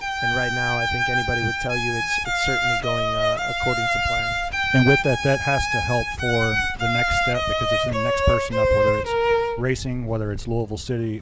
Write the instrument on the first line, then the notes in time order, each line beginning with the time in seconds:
violin
0.00 G5
1.69 G#5
2.25 F5
2.83 D#5
3.37 F5
4.52 G5
5.04 G#5
6.19 F#5
6.79 F5
7.34 D#5
7.92 C#5
8.51 C5
9.04 A#4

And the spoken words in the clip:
and right now I think anybody would tell you it's it's certainly going uh, according to plan. And with that, that has to help for the next step because it's the next person up, whether it's racing, whether it's Louisville City.